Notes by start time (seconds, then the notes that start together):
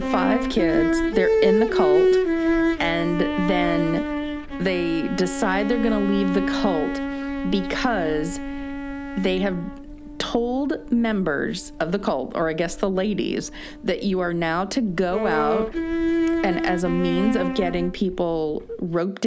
0.00 C4
0.57 E4
1.12 A4
1.68 F#4
2.25 E4
2.78 D4
4.49 C#4
9.82 D4
15.11 A3
15.74 E4
16.82 C4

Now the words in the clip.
five kids, they're in the cult, and then they decide they're going to leave the cult because they have told members of the cult, or I guess the ladies, that you are now to go out and as a means of getting people roped